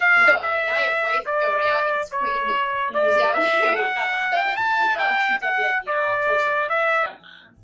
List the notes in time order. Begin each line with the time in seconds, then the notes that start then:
0.00 F5
0.41 E5
1.25 D5
2.11 C#5
2.93 D5
3.33 E5
3.75 F#5
4.36 G5
4.56 A5
4.98 G5
5.41 F#5
5.86 D5
6.69 E5